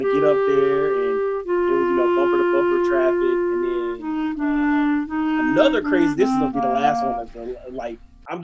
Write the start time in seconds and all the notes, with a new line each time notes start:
0.00 G4
1.45 F4
3.98 D#4
4.35 D4
5.06 D#4
5.79 D4
6.15 C4
6.51 A#3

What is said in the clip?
to get up there, and it was you know bumper to bumper traffic. And then uh, another crazy. This is gonna be the last one of the like. I'm